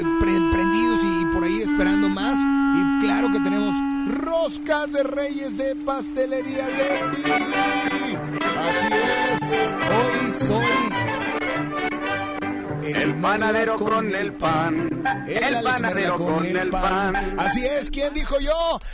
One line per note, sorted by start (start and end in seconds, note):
0.00 1.61 E4
1.62 2.16 D4
2.19 4.31 C#4
4.31 18.24 D4